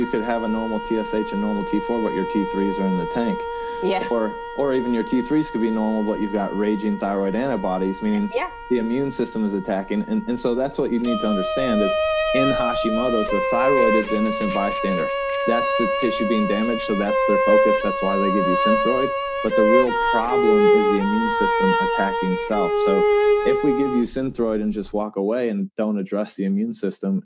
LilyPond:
\new Staff \with { instrumentName = "violin" } { \time 4/4 \tempo 4 = 80 ais'1~ | ais'1~ | ais'1~ | ais'2~ ais'8. dis''4~ dis''16~ |
dis''4.~ dis''16 c''4 cis''4~ cis''16~ | cis''2~ cis''8. c''4 cis''16~ | cis''2 c''8 ais'8 gis'4 | ais'2 gis'2 | }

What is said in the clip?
you could have a normal TSH and normal T4, but your T3s are in the tank. Yeah. Or or even your T3s could be normal, but you've got raging thyroid antibodies, meaning yeah. the immune system is attacking. And, and so that's what you need to understand is in Hashimoto's, the thyroid is the innocent bystander. That's the tissue being damaged. So that's their focus. That's why they give you Synthroid. But the real problem is the immune system attacking self. So if we give you synthroid and just walk away and don't address the immune system